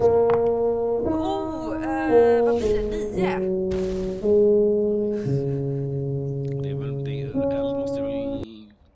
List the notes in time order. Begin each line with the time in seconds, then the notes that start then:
0.00 A#3
1.05 D#4
2.09 A#3
2.60 G#3
3.15 F#3
4.21 G#3
5.25 C#3
7.33 C#4